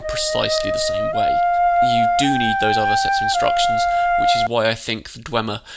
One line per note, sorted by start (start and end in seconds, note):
0.00 1.12 D#5
1.12 2.22 F5
2.22 3.33 G5
3.33 4.47 F5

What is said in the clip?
precisely the same way you do need those other sets of instructions, which is why I think the Dwemer